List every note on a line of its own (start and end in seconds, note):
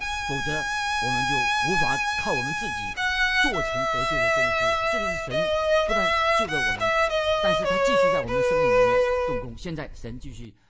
0.00 2.94 G#5
2.97 3.53 F#5
3.53 5.29 E5
5.30 5.89 D#5
5.89 6.47 E5
6.48 6.77 F#5
6.80 7.09 E5
7.09 7.64 D#5
7.64 8.23 C#5
8.27 9.45 B4